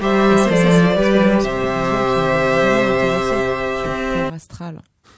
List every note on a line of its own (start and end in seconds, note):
0.00 0.48 G3
0.00 0.48 G4
0.00 0.96 C5
0.00 0.50 E5
0.49 0.95 F3
0.49 0.95 A4
0.49 1.44 D5
0.95 1.43 G3
0.95 4.30 G4
0.95 1.44 B4
1.43 3.83 C3
1.43 4.30 C5
1.43 4.30 E5
3.86 4.30 C4